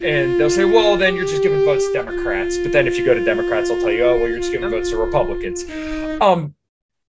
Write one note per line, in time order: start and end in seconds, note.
0.00 1.03 F4
1.03 2.06 G4
2.08 5.68 F4
5.68 6.20 D#4